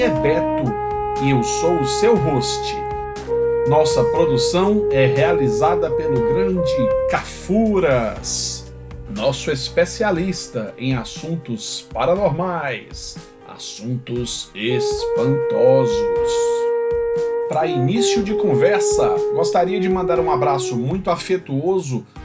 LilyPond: \new Staff \with { instrumentName = "horn" } { \time 4/4 \tempo 4 = 92 dis'4 gis'2.~ | gis'4 ais'2 gis'4~ | gis'4 ais'4 c''4 ais'4~ | ais'1~ |
ais'1~ | ais'2~ ais'8 gis'8 ais'4~ | ais'2. f'8 g'8 | gis'2 fis'2 | }